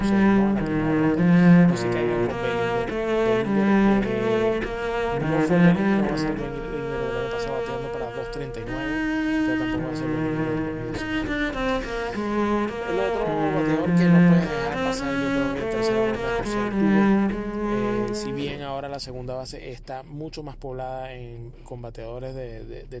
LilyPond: \new Staff \with { instrumentName = "cello" } { \time 4/4 \tempo 4 = 104 g4 dis4 f4 ais,4 | ais4 a4 g4 a4 | ais4 dis8 f8 g8 dis8 ais4~ | ais2. dis'4~ |
dis'4 dis2 dis'8 d'8 | c'8 ais8 gis4 ais4 dis4 | f4 ais8 c'8 cis'4 a4 | ais8 gis8 g4 gis2 | }